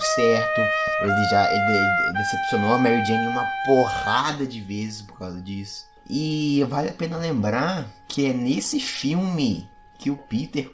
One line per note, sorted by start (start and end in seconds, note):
0.00 1.05 D#5
1.06 2.11 F5
2.14 4.22 G5
4.22 10.51 G#5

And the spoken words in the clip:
certo, ele já ele, decepcionou a Mary Jane uma porrada de vezes por causa disso. E vale a pena lembrar que é nesse filme que o Peter